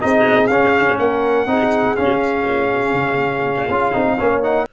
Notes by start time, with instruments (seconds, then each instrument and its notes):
0.00 tuba C4, trombone D#4, horn G#4, trumpet D#5
0.47 tuba C#4, trombone C#4, trumpet F5
0.99 tuba A#3, horn A#4, trumpet F#5
1.46 tuba C4, trombone D#4, horn G#4
1.96 trombone C#4, tuba C#4, trumpet F5
2.93 tuba C#3
3.69 tuba C#4, trombone F4
3.93 tuba C4, trombone D#4
4.17 tuba A#3, trombone C#4, horn C#5
4.42 trombone D#4, trumpet F#5